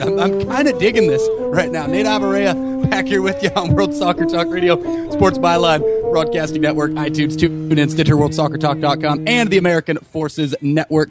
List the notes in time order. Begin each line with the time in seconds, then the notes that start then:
0.01 G3
0.47 C4
0.68 B3
0.93 A3
1.37 B3
1.84 C4
3.22 C#4
3.68 D4
4.17 E4
4.59 F4
4.84 E4
5.09 D4
5.30 C4
5.53 A#3
5.79 A3
6.02 A#3
6.44 D#3